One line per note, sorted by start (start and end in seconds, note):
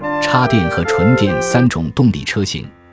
0.00 0.41 D4
0.00 0.42 F4
0.00 0.41 D5
0.00 0.41 A5
0.41 0.83 A#3
0.41 0.84 G4
0.41 0.62 E5
0.41 0.83 G5
0.62 0.83 D5
0.83 1.07 A3
0.83 1.26 A4
0.83 1.67 C5
0.83 1.25 F5
1.08 1.26 G3
1.26 1.47 F3
1.26 1.67 G4
1.26 1.67 G5
1.49 1.67 E3